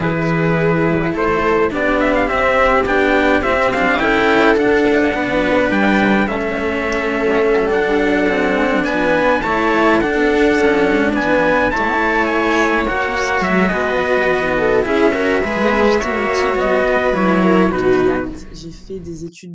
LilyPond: <<
  \new Staff \with { instrumentName = "trumpet" } { \time 4/4 \tempo 4 = 105 b'2 c''4 d''8 e''16 f''16 | e''4 g''4 e''8 f''8 g''4 | fis''2 g''4 e''4~ | e''4. fis''2 gis''8~ |
gis''8 a''4 fis''2 gis''8~ | gis''8 a''4 gis''4 fis''4 e''8 | dis''2 e''2~ | e''4 dis''4 cis''4 b'4 | }
  \new Staff \with { instrumentName = "viola" } { \time 4/4 gis'2 a'4 g'4~ | g'2. a'4~ | a'4 b'2 a'4~ | a'2.~ a'8 b'8~ |
b'8 cis''4 a'2 b'8~ | b'8 cis''2.~ cis''8 | b'4. a'8 gis'8 ais'8 b'4 | cis''4. b'4 ais'8 fis'4 | }
  \new Staff \with { instrumentName = "cello" } { \time 4/4 e'2. d'4 | c'4 d'4 c'8 d'8 e'4 | d'2. cis'4~ | cis'4. d'2~ d'8~ |
d'8 e'4 d'2~ d'8~ | d'8 e'2 fis'4.~ | fis'2 e'8 fis'8 gis'4 | fis'2 e'4 dis'4 | }
  \new Staff \with { instrumentName = "cello" } { \time 4/4 e2 a4 b4 | c'4 b4 c'4 cis'4 | d'4 b4 g4 a4~ | a4. d'4 c'4 b8~ |
b8 a4 d'4 cis'4 b8~ | b8 a2 ais4 fis8 | b2 cis'4 gis4 | ais4 b4 fis4 b,4 | }
>>